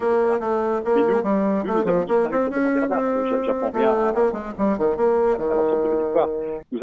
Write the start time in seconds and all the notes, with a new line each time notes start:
0.00 A#3
0.39 A3
0.84 A#3
1.23 G3
1.67 A3
1.84 F3
2.08 A#3
2.31 C4
2.49 C#4
2.89 C4
3.72 A3
4.14 A#3
4.32 G#3
4.57 G3
4.78 D#3
4.96 A#3
5.37 D#3